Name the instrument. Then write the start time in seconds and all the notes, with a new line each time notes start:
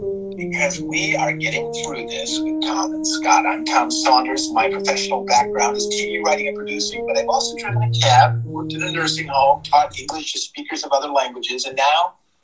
tuba
0.00 G3
0.37 F3
0.73 D#3
1.52 A#3
2.27 D#4
4.59 G3
5.38 G#3
6.93 A#3
7.68 A#2
8.45 D#3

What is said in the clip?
because we are getting through this with Tom and Scott. I'm Tom Saunders. My professional background is TV writing and producing, but I've also driven a cab, worked in a nursing home, taught English to speakers of other languages, and now,